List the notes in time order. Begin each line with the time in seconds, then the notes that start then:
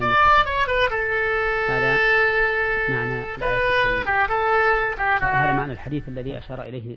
0.00 D5
0.45 C#5
0.67 B4
0.90 A4
3.40 B4
4.05 G4
4.28 A4
4.97 G4
5.20 F#4